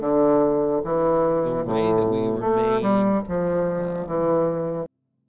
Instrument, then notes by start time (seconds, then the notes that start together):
bassoon
0.00 D3
0.84 E3
1.64 A2
2.40 A3
2.81 G3
3.28 F3
4.06 E3